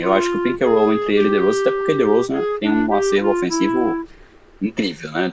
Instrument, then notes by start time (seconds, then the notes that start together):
clarinet
0.00 F4
0.58 G#4
1.13 G4
2.30 G#4
2.61 D4
2.88 G4
3.19 F4
3.46 E4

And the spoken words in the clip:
Eu acho que o pink and roll entre ele e DeRozan, até porque DeRozan tem um acervo ofensivo incrível, né?